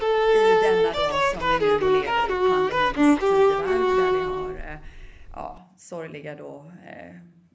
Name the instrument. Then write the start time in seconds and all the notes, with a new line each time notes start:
violin
0.00 A4
0.93 D5
1.11 C#5
1.40 B4
1.60 G#4
1.81 F#4
2.06 A#4
2.29 F#4
2.71 B4
2.95 D4
3.20 G4
3.65 F#4